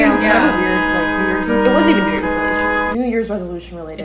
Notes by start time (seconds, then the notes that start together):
0.01 G#2 D#4 G#4 B4
0.73 G#3
1.46 G3 A#4
2.21 G#3 G#4 B4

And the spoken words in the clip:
Yeah, it was kind of a weird like New Year's. It wasn't even New Year's relation, New Year's resolution related.